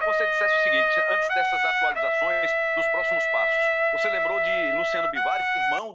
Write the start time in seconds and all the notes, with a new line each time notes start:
0.00 D#5
1.29 F#5
1.95 E5
5.15 F#5